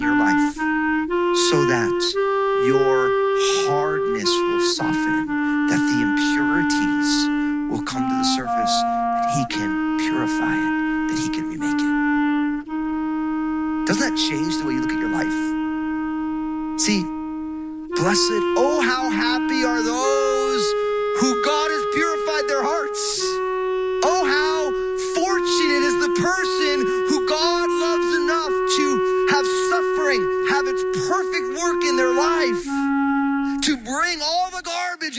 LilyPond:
\new Staff \with { instrumentName = "clarinet" } { \time 4/4 \tempo 4 = 57 d'8 dis'8 f'4 g'2 | f'8 dis'8 d'2~ d'8 c'8 | ais4 dis'2 d'4 | dis'1~ |
dis'4 f'4 dis'4 gis'4~ | gis'2 fis'2 | f'4 fis'4 f'4 fis'4~ | fis'2 f'4 cis'4 | }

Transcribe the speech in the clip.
your life so that your hardness will soften, that the impurities will come to the surface, that He can purify it, that He can remake it. Doesn't that change the way you look at your life? See, blessed, oh, how happy are those who God has purified their hearts. Oh, how fortunate is the person who God loves enough to have suffering, have its perfect work in their life, to bring all the garbage